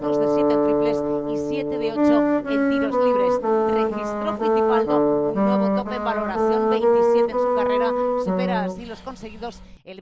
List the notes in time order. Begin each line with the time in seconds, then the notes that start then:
0.00 D3
1.94 D4
2.43 C#4
2.90 B3
3.41 A3
3.90 G#3
4.38 A3
4.84 D3
5.34 G3
5.84 G#3
6.33 A3
6.80 A#3
7.30 B3
8.25 F#3